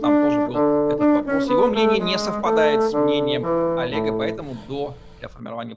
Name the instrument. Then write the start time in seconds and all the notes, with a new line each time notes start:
bassoon
0.00 D4
0.52 D3
0.97 D4
1.26 C#4
1.46 B3
1.74 A3
1.98 G#3
2.43 A3
2.91 D3
3.42 E3
3.89 A2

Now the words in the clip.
Там тоже был этот вопрос. Его мнение не совпадает с мнением Олега, поэтому до для формирования